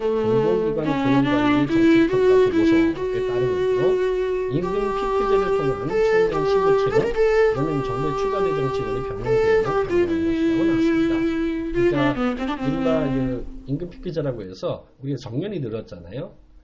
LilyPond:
\new Staff \with { instrumentName = "viola" } { \time 4/4 \tempo 4 = 143 a2 cis'4 d'4 | e'4 fis'4 e'4 fis'4~ | fis'2. g'4~ | g'2 a'4 g'4~ |
g'8 a'16 ais'16 a'4 g'2~ | g'2 a'4 g'8 f'8 | e'1 | f'8 d'8 b8 c'16 d'16 c'2 | }